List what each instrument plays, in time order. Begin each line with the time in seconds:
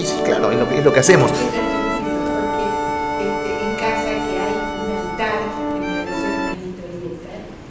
0.00 bassoon D3, saxophone A3 F#4, violin D5
1.00 bassoon D4, saxophone F#4 A4
1.51 bassoon C#4, saxophone E4, violin E5
1.99 bassoon D4, saxophone D4, violin F#5
3.05 bassoon D3
5.55 bassoon D4
5.81 violin G5
6.05 bassoon C#4, saxophone E4, violin A5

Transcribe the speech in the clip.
Y sí, claro, es lo, que- es lo que hacemos. Hay que transmitirlo, porque este, en casa que hay un altar en relación a las historietas,